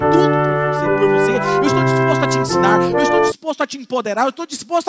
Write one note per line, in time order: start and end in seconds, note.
0.00 0.81 D3
0.00 1.33 D4
0.00 0.81 F#4
0.00 0.83 A4
0.83 1.68 G3
0.83 2.49 G4
0.83 1.64 B4
1.35 1.44 E4
1.44 1.65 F4
1.64 2.48 C3
1.64 2.48 E4
1.64 2.47 C5
2.48 2.89 F3
2.48 2.91 C4
2.48 3.32 F4
2.48 2.90 A4
2.89 3.10 A#3
2.89 3.32 D4
2.89 3.32 D5
3.11 3.31 A3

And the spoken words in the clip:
tudo por você, por você. Eu estou disposto a te ensinar, eu estou disposto a te empoderar, eu estou disposto